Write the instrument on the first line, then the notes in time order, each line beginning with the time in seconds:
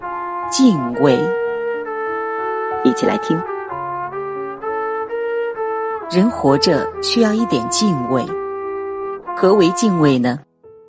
trombone
0.01 F4
0.93 A#4
1.85 A4
3.46 G4
3.69 F4
4.11 G4
4.61 A4
5.08 A#4
5.55 A4
6.01 E4
6.46 A4
6.93 G4
7.37 F4
8.27 G4
9.26 F4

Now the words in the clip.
《敬畏》，一起来听。人活着需要一点敬畏。何为敬畏呢？